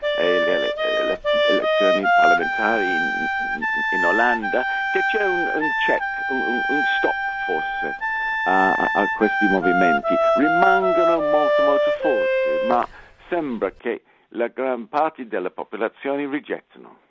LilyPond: \new Staff \with { instrumentName = "clarinet" } { \time 4/4 \tempo 4 = 150 d''2 dis''4 d''4 | dis''4 f''4 g''2~ | g''4 a''2 g''4~ | g''2 a''4 g''4~ |
g''1 | a''2. g''4 | f''4 e''4 f''4 e''4 | d''2 c''2 | }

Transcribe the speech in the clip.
e le, le, elezioni parlamentari in, in, Olanda, che c'è un, un check, un, un, stop forse a, a, questi movimenti. Rimangono molto molto forti, ma sembra che la gran parte della popolazione rigettano.